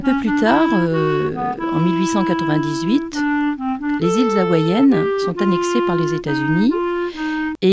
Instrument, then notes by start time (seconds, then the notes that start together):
clarinet
0.02 C#4
0.24 D4
0.44 E4
0.90 F#4
1.33 B3
1.57 E4
3.11 D4
3.56 C4
3.78 D4
4.00 A4
4.88 G4
5.34 F4
6.23 D#4
6.67 F4
7.12 D#4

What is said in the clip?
peu plus tard, euh, en 1898, les îles hawaïennes sont annexées par les États-Unis et